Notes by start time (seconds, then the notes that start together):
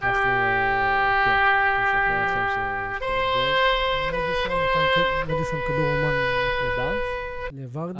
0.01 G4
3.00 C5
4.12 B4
4.49 C5
5.28 B4